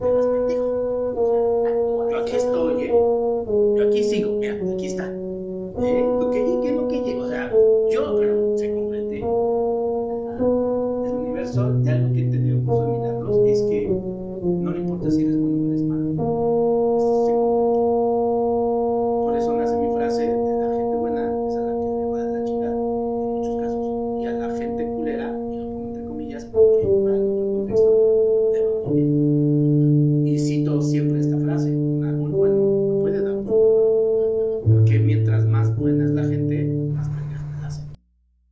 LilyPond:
\new Staff \with { instrumentName = "tuba" } { \time 4/4 \tempo 4 = 52 b4 ais4 b8 ais8 gis4 | fis4 b4. a8 gis4 | ais4 b4 b,4 ais8 gis8 | fis8 f8 dis4 ais2~ |
ais1~ | ais2. a16 g8. | a4 d2. | g4 a4 a,4 d4 | }